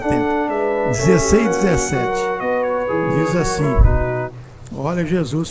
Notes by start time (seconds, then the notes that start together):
0.00 D4 A4 F#5
0.48 G#3 B4 E5
0.97 A3 C#4 A4
1.20 G4
1.42 A#3 F#4 F#5
1.92 F#3 F#4 A#4
2.40 B3 B4 D#5
2.62 C#5
2.88 E3 G#4
3.37 F#3 F#4 A#4
3.62 E4
3.83 B2 D#4 F#4 B4